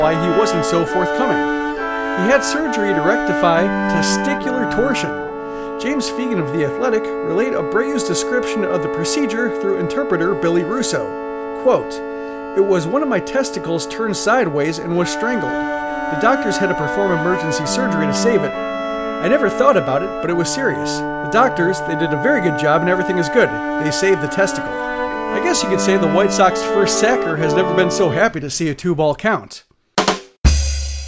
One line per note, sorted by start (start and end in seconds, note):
0.00 0.85 A3
0.00 0.89 C#4
0.00 3.50 A4
0.00 0.85 E5
0.85 1.75 D4
0.85 1.78 D4
0.85 1.74 F#5
1.75 2.64 C#4
1.75 2.62 E4
1.75 2.64 G5
2.62 5.26 D4
2.62 3.53 D4
2.62 3.53 F#5
3.50 4.42 G3
3.50 4.39 B4
3.50 4.41 G5
4.41 5.28 D3
4.41 16.76 A4
4.41 5.30 F#5
5.28 14.98 A3
5.28 14.99 C#4
5.28 15.01 E5
14.98 15.86 D4
14.98 18.51 D4
14.98 17.62 F#5
15.90 16.76 C#4
16.76 17.65 B3
16.76 18.54 B4
17.62 18.53 G3
17.62 20.27 E5
18.51 20.31 A3
18.51 20.27 C#4
18.51 24.68 A4
20.29 22.93 D3
20.29 26.47 D4
20.29 25.58 F#5
22.93 24.25 D4
24.25 24.66 C#4
24.66 25.10 B3
24.66 26.45 B4
25.12 25.56 A3
25.58 26.49 G3
25.58 27.35 E5
26.48 27.35 A3
26.48 27.37 C#4
26.48 26.92 A4
26.92 27.36 G4
27.35 28.23 D3
27.35 28.25 A3
27.35 28.25 F#4
27.35 28.25 D5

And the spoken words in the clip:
why he wasn't so forthcoming. He had surgery to rectify testicular torsion. James Fegan of The Athletic relayed Abreu's description of the procedure through interpreter Billy Russo. Quote, It was one of my testicles turned sideways and was strangled. The doctors had to perform emergency surgery to save it. I never thought about it, but it was serious. The doctors, they did a very good job and everything is good. They saved the testicle. I guess you could say the White Sox first sacker has never been so happy to see a two ball count.